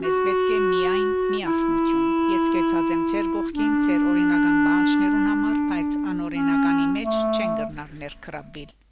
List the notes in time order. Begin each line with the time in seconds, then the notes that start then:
0.00 F#4
1.42 E4
3.52 D4
6.31 C#4
7.01 A3